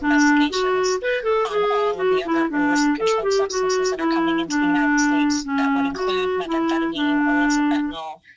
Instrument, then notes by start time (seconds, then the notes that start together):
clarinet
0.01 D4
0.49 F#4
1.01 B4
1.23 A4
1.49 G#4
1.95 F#4
2.24 E4
2.49 D4
2.98 A4
3.22 G4
3.49 F#4
3.96 E4
4.48 D4
5.43 C#4
5.94 F#4
6.45 E4
6.94 D4